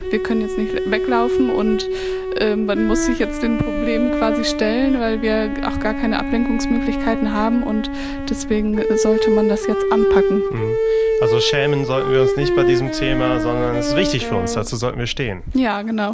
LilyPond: \new Staff \with { instrumentName = "viola" } { \time 4/4 \tempo 4 = 131 fis'1~ | fis'2 e'4 d'4~ | d'2. cis'4~ | cis'1~ |
cis'2. a'4~ | a'4 g'2 a'4~ | a'2 g'4 f'4 | dis'2 d'4 ais4 | }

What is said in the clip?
Wir können jetzt nicht weglaufen und äh, man muss sich jetzt den Problemen quasi stellen, weil wir auch gar keine Ablenkungsmöglichkeiten haben und deswegen sollte man das jetzt anpacken. Mhm. Also schämen sollten wir uns nicht bei diesem Thema, sondern es ist wichtig für uns. Dazu sollten wir stehen. Ja, genau.